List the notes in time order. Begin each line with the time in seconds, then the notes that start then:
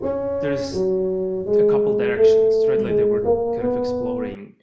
0.02 C#4
0.73 F#3
1.45 G#3
2.16 A3
2.87 G#3
3.24 A#3
3.60 B3